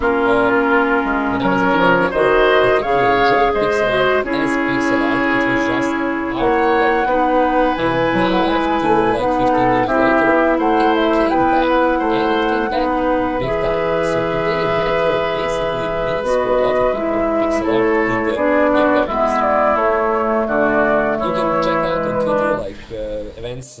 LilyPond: <<
  \new Staff \with { instrumentName = "flute" } { \time 4/4 \tempo 4 = 85 ais'2 cis''4 dis''4 | f''4 dis''4 cis''2~ | cis''4 fis''2 gis''8. fis''16 | gis''4 fis''4 e''4 fis''8 e''8 |
g''8 fis''2~ fis''8 e''4~ | e''2. dis''4 | e''4 cis''4 d''4 e''8 d''8 | cis''4 d''4 cis''4 b'4 | }
  \new Staff \with { instrumentName = "oboe" } { \time 4/4 f'2 ais'4 c''4 | cis''4 c''4 gis'2~ | gis'4 cis''4 b'2~ | b'4. a'8 g'4 c''4 |
b'4 c''4 b'2~ | b'1~ | b'4 a'4 gis'8 fis'8 e'4~ | e'4 fis'4 e'4. d'8 | }
  \new Staff \with { instrumentName = "clarinet" } { \time 4/4 cis'2. fis'4 | gis'4. fis'8 e'2~ | e'2 dis'4 e'4~ | e'4 dis'4 e'2~ |
e'2 dis'4 gis'4~ | gis'2. fis'4 | e'2 d'4 b4 | a2. gis4 | }
  \new Staff \with { instrumentName = "bassoon" } { \time 4/4 ais4. gis8 fis8 f8 dis4 | cis4 gis4 cis'2~ | cis'4 ais4 b4 e8 fis8 | gis8 a8 b4 c'8 b8 a4 |
b4 a4 b4 e4~ | e2. b4 | gis4 a4 b4 gis4 | a4 d4 e2 | }
>>